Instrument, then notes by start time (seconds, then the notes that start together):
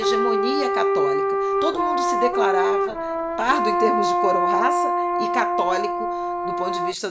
trombone
0.00 G4
1.76 F4
2.32 G4
2.91 E4
3.48 F4